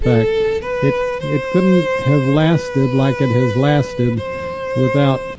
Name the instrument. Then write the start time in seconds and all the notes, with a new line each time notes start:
violin
0.02 A4
0.61 B4
1.20 C5
2.38 B4
4.16 C5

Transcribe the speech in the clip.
fact. It it couldn't have lasted like it has lasted without